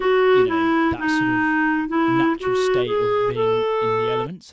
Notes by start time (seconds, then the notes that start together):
0.00 F#4
0.47 E4
0.97 D#4
1.88 E4
2.39 F#4
2.85 G#4
3.34 A4